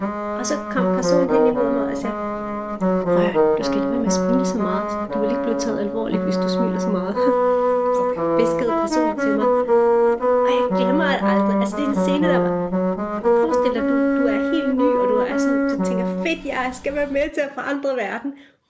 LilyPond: \new Staff \with { instrumentName = "bassoon" } { \time 4/4 \tempo 4 = 118 gis4. fis8 f8 dis8 cis4 | gis4. fis8 f8 dis8 cis4 | fis4 gis4 cis2 | fis2 b2 |
e4 e'8 dis'8 cis'8 b8 ais4 | b4 fis4 g4 gis8 fis8 | f4 fis8 gis8 ais8 b8 cis'4~ | cis'4 b4 cis'4 fis4 | }